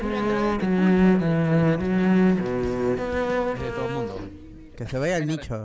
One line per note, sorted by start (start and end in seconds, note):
0.00 0.59 G#3
0.61 1.20 F#3
1.20 1.79 E3
1.79 2.38 F#3
2.39 2.98 B2
2.98 3.56 B3
3.56 4.15 A#3